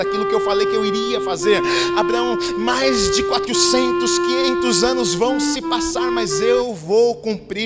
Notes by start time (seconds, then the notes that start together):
0.00 G4
1.38 F4
2.79 G4
3.49 F4
5.22 D4
5.59 E4
5.93 F4
6.27 G4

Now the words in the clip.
aquilo que eu falei que eu iria fazer. Abraão, mais de 400, 500 anos vão se passar, mas eu vou cumprir